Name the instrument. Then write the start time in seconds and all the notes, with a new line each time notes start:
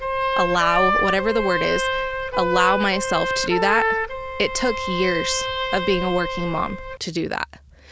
oboe
0.00 C5
0.58 D5
1.17 C5
2.31 B4
2.91 C5
3.49 A4
4.09 C5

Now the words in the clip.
allow, whatever the word is, allow myself to do that? It took years of being a working mom to do that